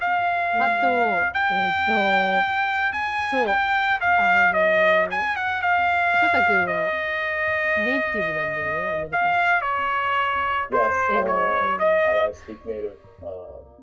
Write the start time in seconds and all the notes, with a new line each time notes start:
0.00 F5
1.33 G5
2.92 G#5
3.46 G5
4.00 F5
4.53 D#5
5.10 G#5
5.36 F#5
5.62 F5
6.66 D#5
9.12 F5
9.61 C#5
10.72 C5
11.26 C#5
11.79 D#5